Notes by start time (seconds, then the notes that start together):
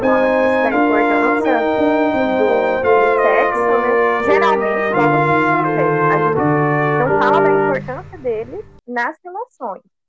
0.00 C4 D#4 C5 G#5
0.70 D4 F4 A#4 F5
1.38 D#4 G5
1.77 D4
2.13 C4 C5
2.45 A#3
2.82 A3 F4 F5
3.17 D#5
3.51 A#3 A#4 D5
4.26 G3 G4
4.59 D#5
4.91 D3 F4 F5
5.26 D#3
5.64 A4 C5
6.35 D3 F#4 D5
7.05 G3 D4 G4 A#4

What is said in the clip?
falando disso, da importância do, do sexo, né? Geralmente, igual vocês trouxeram, a gente não fala da importância deles nas relações.